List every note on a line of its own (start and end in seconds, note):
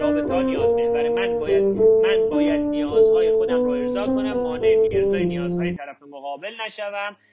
0.00 0.27 D4
0.28 0.57 C4
0.59 1.46 A#3
1.46 1.75 G3
1.76 2.31 A3
2.31 2.88 D4
2.91 3.47 A3
3.47 4.05 B3
4.05 4.31 C4
4.31 4.59 B3
4.60 4.89 A3
4.92 5.18 G3
5.18 5.75 F3